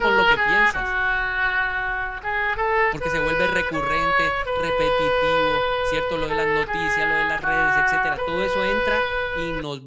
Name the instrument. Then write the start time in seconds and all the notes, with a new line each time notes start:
oboe
0.00 A#4
0.36 G#4
0.73 F#4
2.23 G#4
2.57 A4
3.00 B4
3.72 C#5
4.45 B4
6.29 A4
6.67 G#4
7.41 F#4
8.17 B4